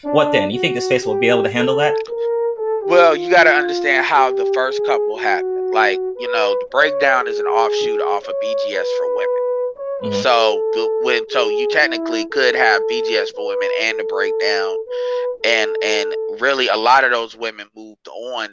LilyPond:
\new Staff \with { instrumentName = "horn" } { \time 4/4 \tempo 4 = 117 d'4 fis'4 g'4 a'4 | ais'4 a'8 g'8 f'2 | g'4 gis'4 fis'2 | b'4 cis''4 gis'2 |
cis''4 b'2 cis''8 b'8 | a'2 gis'4 e'4 | a'2 b'4 a'4~ | a'4 b'4 a'2 | }